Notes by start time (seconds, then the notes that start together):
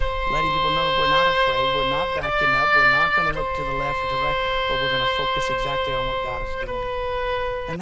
0.00 C5
2.22 D5
3.34 C5
6.66 B4